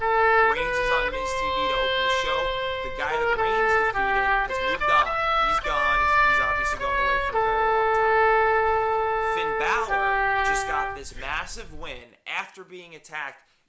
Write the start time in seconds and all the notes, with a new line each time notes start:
0.00 A4
0.56 B4
1.11 C5
3.10 A#4
3.37 A4
3.93 G4
4.48 C5
4.80 D5
5.04 E5
5.63 D5
6.79 C#5
7.33 A4
9.88 G4